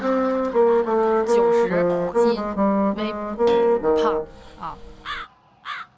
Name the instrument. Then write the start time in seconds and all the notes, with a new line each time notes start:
bassoon
0.00 C4
0.52 A#3
0.85 A3
1.25 A#3
1.69 F3
2.13 A#3
2.35 G#3
2.55 G3
2.95 G#3
3.37 A#3
3.81 D#3